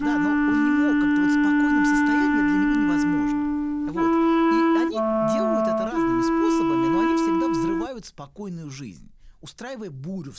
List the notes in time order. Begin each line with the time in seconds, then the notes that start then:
0.00 D4
3.93 E4
4.91 A3
5.91 E4